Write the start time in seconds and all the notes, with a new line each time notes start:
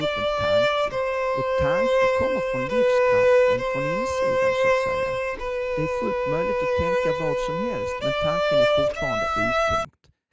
0.00 D5
0.91 C5
2.69 B4
3.57 C5
5.39 B4
8.01 D5
8.96 E5